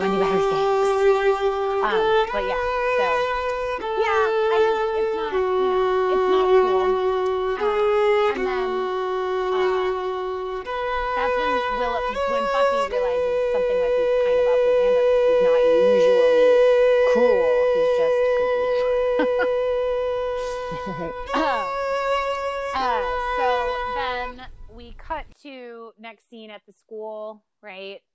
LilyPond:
\new Staff \with { instrumentName = "violin" } { \time 4/4 \tempo 4 = 79 g'2~ g'8 a'8 b'4~ | b'4 a'2 fis'4~ | fis'2 gis'4 fis'4~ | fis'2 b'2 |
cis''4 b'2.~ | b'1~ | b'1 | cis''2 b'2 | }